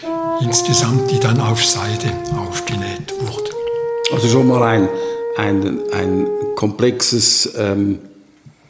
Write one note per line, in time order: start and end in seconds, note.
0.03 0.43 E4
0.43 0.87 F4
0.88 1.29 G4
1.29 3.05 F4
3.07 3.29 G4
3.32 3.52 G#4
3.52 5.72 A#4
5.72 6.60 G#4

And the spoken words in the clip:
insgesamt, die dann auf Seide aufgenäht wurden. Also schon mal ein, ein, ein komplexes ähm,